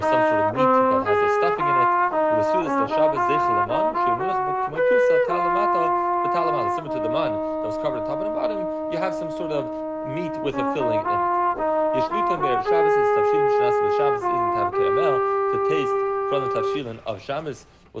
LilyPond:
\new Staff \with { instrumentName = "trombone" } { \time 4/4 \tempo 4 = 114 dis'4 c'4 gis'4 f'4 | dis'4 cis'8 dis'8 f'4 dis'8 f'8 | fis'4 b'4 f'2~ | f'4 dis'2.~ |
dis'1 | cis'8 dis'8 f'4 dis'4 f'8 fis'8 | gis'2. f'4 | g'1 | }